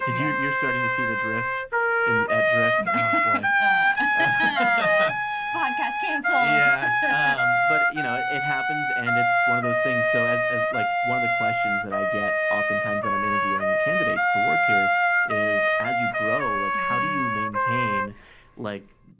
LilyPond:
\new Staff \with { instrumentName = "trumpet" } { \time 4/4 \tempo 4 = 106 c''2. ais'4 | dis''4 f''4 g''4 gis''4 | f''8 dis''8 gis''2 f''4 | gis''4 f''4 fis''2 |
f''4 dis''2 f''4~ | f''4 dis''2 cis''4 | dis''4 f''2 dis''4 | f''8 dis''8 cis''2 c''4 | }